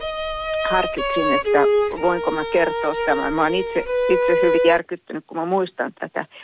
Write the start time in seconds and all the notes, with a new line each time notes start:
0.00 D#5
0.97 C#5
1.44 G#4
1.96 A#4
3.86 B4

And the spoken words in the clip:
harkitsin, että voinko mä kertoa tämän. Mä oon itse, itse hyvin järkyttynyt, kun mä muistan tätä,